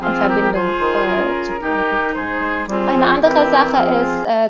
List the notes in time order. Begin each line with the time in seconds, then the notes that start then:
0.00 F3 C4 F4 G#4
0.27 G4 A#4
0.53 F4 G#4 C5
0.79 D#3
1.07 C#3 A#4
1.59 D#3 D#4 G4
2.13 G#2 G#4 C5
2.40 G#3
2.66 G3 C4 F4 G#4
2.94 F3
3.20 E3 C4 G4 A#4
3.74 F3 F4 G#4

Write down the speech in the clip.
in Verbindung äh, zu bringen. Eine andere Sache ist äh,